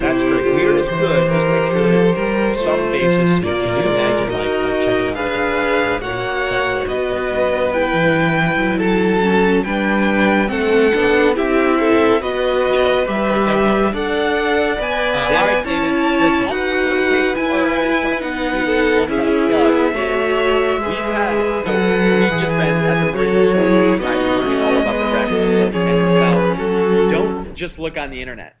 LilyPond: <<
  \new Staff \with { instrumentName = "violin" } { \time 4/4 \tempo 4 = 70 c''1 | d''4 dis''4 f''4 fis''4 | dis''4 g''4~ g''16 a''4 g''8.~ | g''16 fis''4 e''4 dis''4 e''8.~ |
e''16 fis''4 gis''4 a''4 fis''8.~ | fis''16 gis''4 fis''4 e''4.~ e''16~ | e''4~ e''16 fis''4 gis''8. cis''4 | dis''2 cis''8. b'16 a'4 | }
  \new Staff \with { instrumentName = "violin" } { \time 4/4 g'4 c''8 ais'8 a'8 ais'8 c''4 | ais'2 b'4 cis''4 | b'2~ b'16 a'4 b'8.~ | b'16 a'4 g'8 a'8 b'4.~ b'16~ |
b'16 d''2 cis''4 b'8.~ | b'4.~ b'16 a'8 gis'4 cis''8.~ | cis''16 b'2~ b'8. a'8 gis'8 | fis'4 b'8 a'8 gis'4 fis'4 | }
  \new Staff \with { instrumentName = "viola" } { \time 4/4 e'8 f'8 g'2 f'4~ | f'4 fis'4 gis'4 fis'4~ | fis'4 e'4.~ e'16 cis'8 d'8.~ | d'16 c'8 d'8 e'4 fis'4 g'8.~ |
g'16 a'4 b'4 e'4 fis'8.~ | fis'16 e'4 dis'4 e'4 fis'8.~ | fis'16 gis'4 a'8. gis'4 fis'8 e'8 | dis'8 cis'8 b4 cis'2 | }
  \new Staff \with { instrumentName = "cello" } { \time 4/4 c8 d8 e4 f8 g8 a8 f8 | ais8 gis8 dis'4 d'4 ais4 | b4~ b16 e8. fis4~ fis16 g8.~ | g16 a8 b8 c'4 b4 g8.~ |
g16 d'4 b4 cis'4 dis'8.~ | dis'16 e'4 b4 cis'8 b8 a8.~ | a16 gis4 fis8. e4 fis4 | b8 a8 gis8 fis8 f4 fis4 | }
>>